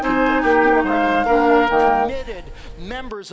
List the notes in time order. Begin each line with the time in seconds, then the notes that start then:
0.00 C4 D#4 C5 G#5
0.41 A#3 G4 G5
0.83 G#3 C5 F5
1.26 A#3 D4 A#4
1.67 D#3 A#3 G5